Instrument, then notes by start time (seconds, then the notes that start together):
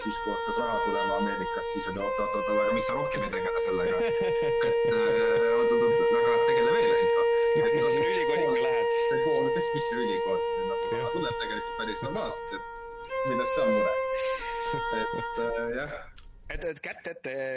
violin
0.00 A#4
1.99 C5
3.31 A#4
13.09 C5
14.39 A#4